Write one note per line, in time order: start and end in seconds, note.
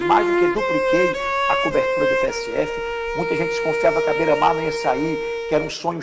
0.00 0.57 F4
0.57 1.13 C5
1.13 1.70 C#5
1.70 2.27 C5
2.27 5.70 A#4